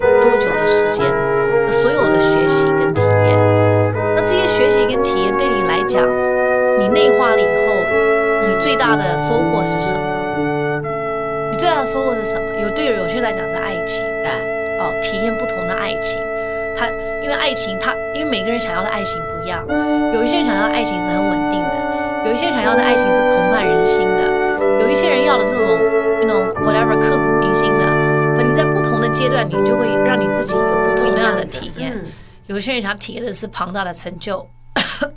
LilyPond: <<
  \new Staff \with { instrumentName = "trumpet" } { \time 4/4 \tempo 4 = 61 b'4 ais'2 gis'4 | b'4 cis''4 dis''4 e''4~ | e''4 fis''2 e''4~ | e''1~ |
e''1 | fis''2. g''4 | fis''4 e''2 d''4~ | d''2 b'4 d''4 | }
  \new Staff \with { instrumentName = "horn" } { \time 4/4 ais'8 gis'4. g'4 dis'4 | gis'4 fis'2 gis'4 | a'1~ | a'1~ |
a'1~ | a'2. b'4 | fis'4 b'4 a'4 fis'4~ | fis'2 d'4 fis'4 | }
  \new Staff \with { instrumentName = "trombone" } { \time 4/4 b8 dis'8 e'8 ais8 dis'8 cis'8 b4 | dis'4 cis'4 b2 | cis'4 d'2 cis'4~ | cis'1~ |
cis'1 | d'1~ | d'2 cis'4 a4~ | a2 g4 a4 | }
  \new Staff \with { instrumentName = "tuba" } { \time 4/4 gis4 cis4 dis4 gis,4 | gis4 ais4 b4 gis4 | a4 d8 e8 fis8 d8 a4~ | a1~ |
a1 | d'2 cis'4 b4 | a4 g4 a4 d4~ | d2 g4 fis4 | }
>>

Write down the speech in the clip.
多久的时间的所有的学习跟体验。那这些学习跟体验对你来讲，你内化了以后，你最大的收获是什么？嗯、你最大的收获是什么？有对有些人来讲是爱情，对哦，体验不同的爱情。他因为爱情，他因为每个人想要的爱情不一样。有一些人想要的爱情是很稳定的，有一些人想要的爱情是澎湃人心的，有一些人要的是那种那种 whatever 刻骨铭心的。不，你在不同的阶段，你就会让你自己有不同样的体验。有，嗯、有一些人想体验的是庞大的成就。